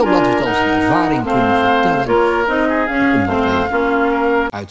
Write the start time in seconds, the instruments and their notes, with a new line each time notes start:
0.00 bassoon D4, clarinet F4, oboe A#4, flute G#5
0.42 clarinet D#4, bassoon D#4, flute F#5
1.22 bassoon A3, clarinet C4, oboe C5, flute F5
2.05 bassoon A#3, clarinet F4, oboe A#4, flute C#5
2.46 bassoon C4, clarinet D#4, flute D#5
2.68 oboe G#4
2.86 bassoon C#4, clarinet C#4, flute F5
3.26 bassoon A3, clarinet C4, oboe C5
3.69 bassoon A#3, clarinet C#4, oboe F4
4.11 oboe A#4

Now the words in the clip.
omdat we het als een ervaring kunnen vertellen, maar omdat wij uit